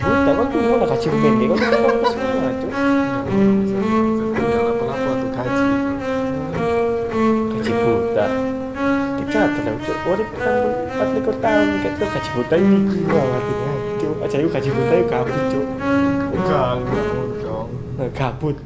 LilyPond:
\new Staff \with { instrumentName = "double bass" } { \time 4/4 \tempo 4 = 110 cis'4 ais4 a4 ais4 | c'4 cis'4 g4 a4 | ais4 c'4 cis'4 c'4 | ais4 a4 ais4 c'4 |
cis'4 d'4 dis'4 b4 | c'4 d'4 dis'4 g4 | gis2. ais4 | c'4 cis'4 fis4 gis4 | }